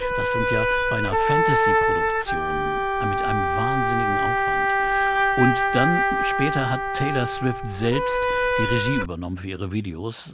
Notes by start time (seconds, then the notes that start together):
0.00 B4
1.11 A4
2.25 G4
7.91 B4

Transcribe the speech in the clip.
Das sind ja beinahe Fantasy-Produktionen mit einem wahnsinnigen Aufwand. Und dann später hat Taylor Swift selbst die Regie übernommen für ihre Videos.